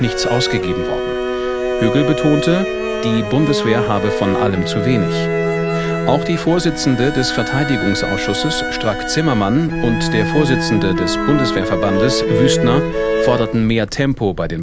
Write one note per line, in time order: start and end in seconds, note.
0.00 0.67 A#3
0.00 3.24 F#4
0.00 0.66 C#5
0.00 0.61 F#5
0.61 2.59 B3
0.61 11.94 B4
0.61 4.48 D#5
2.59 3.22 A3
3.22 3.85 G#3
3.22 3.88 G#4
3.85 4.50 B3
3.85 4.21 A4
4.21 4.52 F#4
4.52 6.46 E3
4.52 6.45 G#4
4.52 6.46 E5
6.46 9.66 B3
6.46 9.69 D#4
6.46 9.68 F#5
9.66 10.95 E3
9.66 13.56 E4
9.66 10.95 G#5
10.95 11.62 G#3
10.95 11.59 E5
11.61 12.26 A3
11.61 12.26 C#5
11.94 12.58 A4
12.26 12.90 E3
12.26 12.91 B4
12.58 12.90 G#4
12.91 13.59 A3
12.91 13.55 A4
12.91 13.56 C#5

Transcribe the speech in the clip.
nichts ausgegeben worden. Högel betonte, die Bundeswehr habe von allem zu wenig. Auch die Vorsitzende des Verteidigungsausschusses Strack Zimmermann und der Vorsitzende des Bundeswehrverbandes Wüstner forderten mehr Tempo bei den